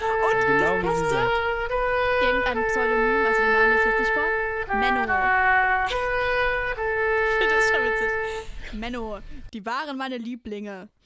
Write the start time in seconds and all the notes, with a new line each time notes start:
0.00 A4
0.84 A#4
1.69 B4
2.54 A4
4.67 G4
5.07 F#4
5.90 B4
6.76 A4